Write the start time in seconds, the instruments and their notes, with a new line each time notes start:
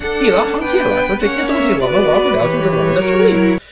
0.00 viola D4, cello D4, violin A4 F#5
0.33 cello C#4
0.59 cello B3, violin B4 G5
1.19 cello A#3, viola C#4, violin C#5 F#5
1.49 violin E5
1.79 cello B3, viola F#4, violin B4 D5
2.40 cello E3, viola G4, violin C#5
2.98 cello F#3, viola F#4, violin A#4
3.29 viola E4